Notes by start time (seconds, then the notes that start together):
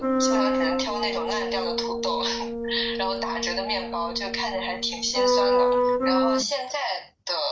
0.00 C4
0.85 A#3
5.13 B3
5.98 C4